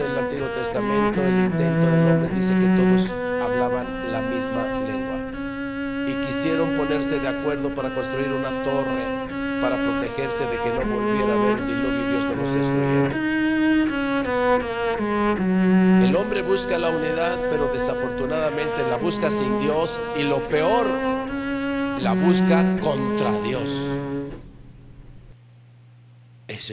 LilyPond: \new Staff \with { instrumentName = "cello" } { \time 4/4 \tempo 4 = 79 b8 ais8 gis8 fis8 e4 fis4 | b4 c'2 cis'4~ | cis'2~ cis'16 c'4.~ c'16~ | c'16 cis'4 ais4 gis4 cis'8.~ |
cis'16 cis4 dis'4 cis'8 b8 ais8 gis16~ | gis16 fis4 b2~ b8.~ | b16 ais8. gis4 ais4 c'4 | cis'4 fis4 gis4 cis4 | }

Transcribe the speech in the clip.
el Antiguo Testamento el intento del hombre, dice que todos hablaban la misma lengua y quisieron ponerse de acuerdo para construir una torre para protegerse de que no volviera a haber un diluvio y Dios no los destruyera. El hombre busca la unidad, pero desafortunadamente la busca sin Dios y lo peor, la busca contra Dios. Ese